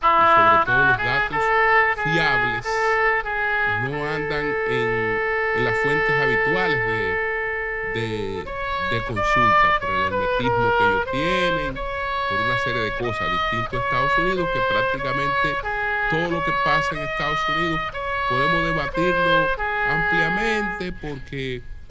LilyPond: \new Staff \with { instrumentName = "oboe" } { \time 4/4 \tempo 4 = 92 e'4 fis'8 gis'8 a'4 gis'4 | a'4 gis'4 a'2~ | a'1~ | a'4 cis''4 d''4 cis''8 b'8 |
ais'4 c''4 cis''2 | dis''4 cis''4 c''4 cis''4 | gis'4 cis''4 dis''4. cis''8~ | cis''4 c''4 gis'2 | }